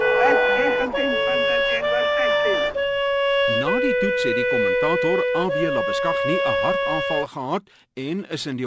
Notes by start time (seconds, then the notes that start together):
0.00 B4
0.92 C#5
1.81 D5
2.74 C#5
3.65 B4
5.48 C#5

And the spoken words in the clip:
met 19 punte teenoor 16. Na die toets het die kommentator AW Labeskagni 'n hartaanval gehad en is in die